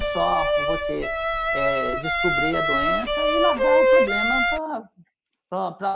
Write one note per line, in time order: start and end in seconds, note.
0.00 0.99 D5
1.02 2.03 E5
2.03 2.52 F5
2.52 3.03 E5
3.06 3.57 D5
3.57 4.07 C5
4.07 4.58 F5